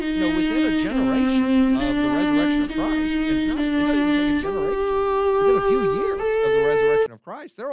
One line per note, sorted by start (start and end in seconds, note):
0.00 0.88 D#4
0.90 1.78 C4
1.79 2.68 D4
2.69 3.56 D#4
3.56 4.43 D4
4.43 6.19 G4
6.19 7.06 A4